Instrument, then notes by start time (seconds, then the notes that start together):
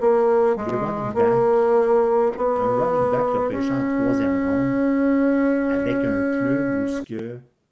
bassoon
0.00 A#3
0.56 G#3
1.13 A#3
2.36 B3
3.50 C#4